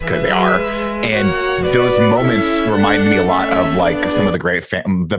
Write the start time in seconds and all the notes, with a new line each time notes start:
0.00 E3 G#4 B4 E5
0.27 F#3
0.56 G#3
1.09 A#3 F#4 C#5 F#5
1.62 B3 B4 D5
2.16 C#4 E4 A4 E5
2.73 D4 F#5
3.25 A3 C#4 E5
3.80 B3 D4 D5
4.11 G#4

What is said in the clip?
because they are. And those moments reminded me a lot of like some of the great, fam- the